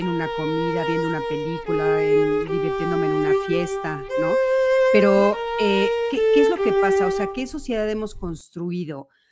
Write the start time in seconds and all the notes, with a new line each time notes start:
0.00 A#4
1.64 G#4
2.47 G4
4.09 C5
5.32 A#4
6.15 A4
6.57 G4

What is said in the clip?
en una comida, viendo una película, en, divirtiéndome en una fiesta, ¿no? Pero, eh, ¿qué, ¿qué es lo que pasa? O sea, ¿qué sociedad hemos construido?